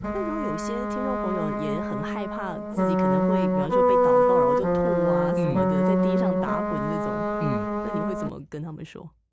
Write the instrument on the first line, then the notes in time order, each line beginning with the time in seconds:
bassoon
0.03 G#3
2.76 F#3
3.68 B3
4.62 F3
5.53 F#3
6.45 G#3